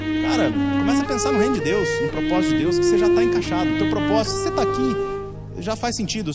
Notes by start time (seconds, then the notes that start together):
0.00 D#4
0.53 C#4
1.05 G#4
1.59 A#4
2.12 D#4
2.63 F4
3.46 D#4
3.96 D4
4.25 G4